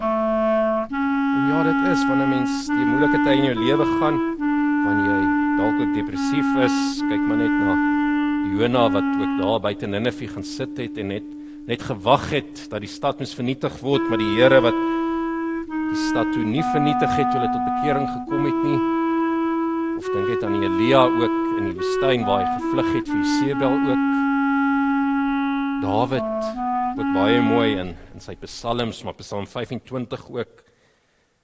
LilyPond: \new Staff \with { instrumentName = "clarinet" } { \time 4/4 \tempo 4 = 69 a4 cis'2 d'4 | e'4 d'2 cis'4 | d'2 cis'4 d'4~ | d'1 |
e'2 dis'4 b4~ | b4 e'2 fis'8 e'8~ | e'4 fis'8 b8 e'8 d'8 cis'4~ | cis'2 a8 b8 cis'4 | }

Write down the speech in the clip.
En ja, dit is wanneer mens die moeilike tye in jou lewe gaan, wanneer jy dalk ook depressief is, kyk maar net na Jona wat ook daar buite Ninive gaan sit het en net net gewag het dat die stad moes vernietig word, maar die Here wat die stad toe nie vernietig het toe hulle tot bekering gekom het nie. Of dink dit aan Elia ook in die woestyn waar hy gevlug het vir Jezebel ook. Dawid ook baie mooi in in sy psalms, maar Psalm 25 ook